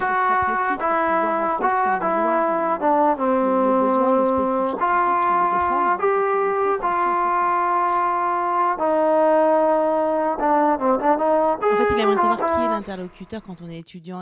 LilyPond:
\new Staff \with { instrumentName = "trombone" } { \time 4/4 \tempo 4 = 150 fis'2 e'2 | fis'4 e'2 d'4 | c'1 | f'2. g'4~ |
g'4 f'2.~ | f'2 dis'2~ | dis'2 d'4 c'8 d'8 | dis'4 gis'4 g'8 f'8 e'4 | }